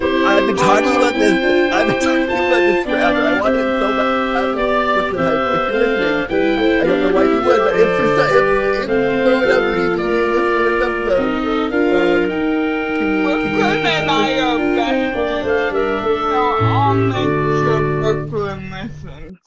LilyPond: <<
  \new Staff \with { instrumentName = "oboe" } { \time 4/4 \tempo 4 = 105 c''4 g''2. | a''4 g''8 f''8 e''2 | d''4 e''4 f''4 g''4 | f''8 e''4 d''2 f''8~ |
f''4. d''2 dis''8~ | dis''8 f''4 g''2~ g''8~ | g''2. f''8 e''8~ | e''2 d''2 | }
  \new Staff \with { instrumentName = "clarinet" } { \time 4/4 g'2 c''2~ | c''4 d''4 c''2 | d''4 c''2 b'8 c''8 | g'4 c''4. b'4 c''8~ |
c''8 a'4 ais'2~ ais'8 | a'8 ais'2.~ ais'8~ | ais'2 c''8 d''8 c''8 ais'8 | a'4. g'8 fis'2 | }
  \new Staff \with { instrumentName = "viola" } { \time 4/4 e'4 d'4 e'8 f'8 g'8 e'8 | f'4 d'4 g'2~ | g'2 c'8 d'8 e'4 | d'8 e'8 f'16 g'16 a'4 g'4 c'8~ |
c'8 f'2. dis'8~ | dis'8 f'4 dis'2~ dis'8~ | dis'4. f'8 dis'8 d'4.~ | d'4 cis'4 a2 | }
  \new Staff \with { instrumentName = "tuba" } { \time 4/4 c'4 b4 c'8 d'8 e'8 c'8 | f'4 b4 c'2 | b4 c'8 b8 a4 g8 a8 | b8 c'8 a8 f8 d8 g4 a8~ |
a8 g8 f8 ais2 c'8~ | c'8 d'4 dis'2 dis8~ | dis8 dis'4 d'8 c'8 ais8 a8 g8 | a4 a,4 d2 | }
>>